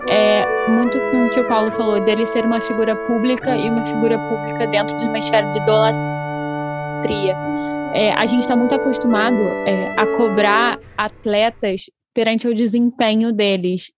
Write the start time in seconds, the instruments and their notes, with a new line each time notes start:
0.00 tuba B3, trombone F#4, horn B4, trumpet D5
0.45 tuba A3
0.85 tuba G#3, trombone E4, trumpet E5
1.48 trumpet D5
1.70 tuba A3, horn A4, trumpet C#5
3.40 tuba D3, trombone D4, trumpet F#5
7.43 tuba D4
7.84 tuba C#4
8.25 tuba B3, horn B4
8.66 tuba A3
9.08 tuba G3, trumpet E5
9.94 tuba A3, trombone C#4, horn A4
10.35 horn G4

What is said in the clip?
É muito com o que o Paulo falou, dele ser uma figura pública e uma figura pública dentro de uma esfera de idolatria. É, a gente está muito acostumado é, a cobrar atletas perante o desempenho deles.